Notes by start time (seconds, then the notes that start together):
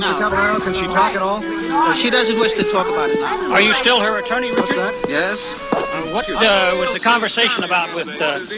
0.01 F#4
1.39 E4
2.10 A4
2.55 G#4
2.82 A4
3.29 F#4
3.71 B4
5.57 C#5
6.03 D#5
6.52 C5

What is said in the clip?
now. Caballero, can she talk at all? Uh, she doesn't wish to talk about it now. Are you still her attorney, What's Richard? that? Yes? Uh, what uh, was the conversation about with uh,